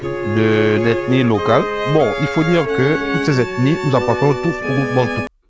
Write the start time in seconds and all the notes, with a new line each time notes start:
0.00 C#3 F4 G#4 C#5
1.32 G#3 G#4 C5 D#5
1.98 C#4 C#5 F5
2.63 A3 C#4 F#5
2.98 G#3
3.29 F#3 F#4 A5
3.94 B3 D5
4.61 G#3 B3 G#5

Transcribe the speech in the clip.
d'ethnie locale. Bon, il faut dire que toutes ces ethnies, nous appartenons tous au groupe Bantou.